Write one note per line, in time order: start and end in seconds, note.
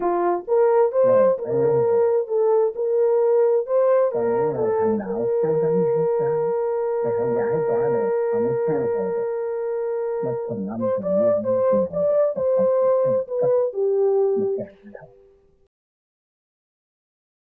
0.00 0.45 F4
0.47 0.92 A#4
0.92 1.37 C5
1.38 2.27 A#4
2.27 2.73 A4
2.75 3.66 A#4
3.66 4.11 C5
4.11 4.55 A#4
4.55 5.00 A4
5.05 10.78 A#4
10.78 11.01 C5
11.02 11.43 D5
11.43 11.89 C5
11.93 12.35 D5
12.35 13.27 C5
13.27 13.73 B4
13.73 14.64 G4